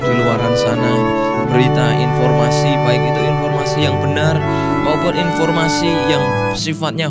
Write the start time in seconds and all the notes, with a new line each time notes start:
0.00 G#3 B3 B4 E5
0.38 D5
0.73 A3 E4 A4 C#5
1.43 D3 F#4 D5
4.39 C#4 E4 E5
5.11 D4 F#5
5.82 B4 G#5
5.88 B3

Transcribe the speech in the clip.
di luaran sana, berita, informasi, baik itu informasi yang benar maupun informasi yang sifatnya